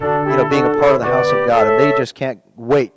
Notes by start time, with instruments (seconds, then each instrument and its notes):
0.00 tuba D3, trombone D4, horn F#4, trumpet A4
0.24 trombone E4, horn G4
0.50 tuba D4, trombone F#4, horn A4
0.77 tuba C#4, trombone E4
1.01 tuba B3, trombone F#4, horn B4, trumpet D5
1.28 trombone G4
1.51 tuba A3, trombone A4, horn C#5, trumpet E5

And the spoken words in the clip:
you know, being a part of the house of God, and they just can't wait